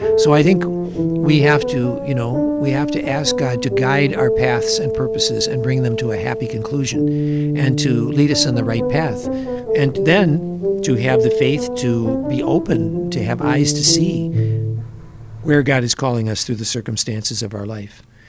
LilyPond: \new Staff \with { instrumentName = "tuba" } { \time 4/4 \tempo 4 = 130 a4 f4 e4 a8 b8 | cis'4 d'4. cis'8 b4 | g4 a2.~ | a2. d4~ |
d2 d'8 c'8 b4 | c'8 b8 a8 g8 f4 g4 | a4 b4 c'8 d'8 e'8 e8 | f4 d4 e4 a,4 | }